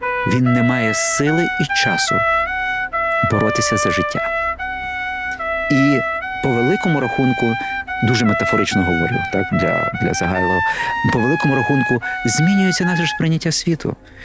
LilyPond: \new Staff \with { instrumentName = "trumpet" } { \time 4/4 \tempo 4 = 145 b'4 e''2 fis''4 | g''4 e''4 fis''4 e''4 | d''2 e''4 fis''4~ | fis''4 e''2 fis''4~ |
fis''4 g''2 fis''4 | e''4 fis''4 g''8 fis''8 e''4 | fis''8 g''8 a''4 ais''4 gis''4~ | gis''4 fis''2 gis''4 | }